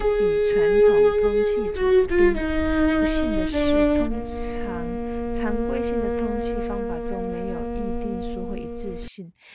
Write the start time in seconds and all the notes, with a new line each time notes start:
0.00 G#4
1.75 F#4
2.10 F4
2.34 D#4
3.51 D4
4.09 A#3